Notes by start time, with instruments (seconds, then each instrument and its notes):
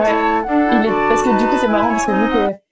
0.00 bassoon A3, clarinet E4, oboe C#5, flute A5
0.42 clarinet D4, bassoon D4, oboe A4, flute F#5
0.65 clarinet E4
0.82 bassoon D3, clarinet F#4, flute A5
0.88 oboe D5
1.25 bassoon D#4, oboe B4
1.66 bassoon E4, clarinet E4, flute G#5
1.88 oboe C#5
2.05 bassoon C4, clarinet D#4, oboe D#5
2.29 flute F#5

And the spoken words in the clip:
Ouais il est parce que du coup c'est marrant parce que vu que